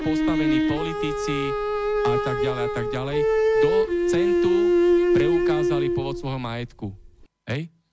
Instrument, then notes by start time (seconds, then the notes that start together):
viola
0.00 D#4
0.76 G#4
3.12 A4
3.87 F4